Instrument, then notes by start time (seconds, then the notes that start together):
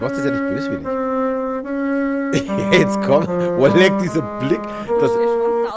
bassoon
0.00 C#4
0.84 C4
1.63 C#4
2.47 G3
3.25 F3
3.65 G3
4.05 G#3
4.86 A#3